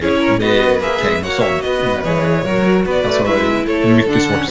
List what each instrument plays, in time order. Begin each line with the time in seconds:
0.00 cello C#4, viola E4, violin G#4 C#5
0.19 violin A#4
0.39 cello B3, viola F#4, violin B4 D#5
0.79 cello A#3, viola G#4, violin E5
1.02 cello G#3
1.22 cello A#3, viola F#4, violin C#5 F#5
1.40 violin E5
1.61 cello B3, violin B4 D#5
2.04 cello E3, viola G#4, violin C#5
2.44 cello F#3, viola F#4, violin A#4
2.85 cello B3, violin B4 D5
3.04 cello A3
3.24 cello G#3, viola E4, violin E5
3.65 cello A3, violin A4 C#5
4.06 cello D3, viola D4, violin F#5
4.30 viola C#4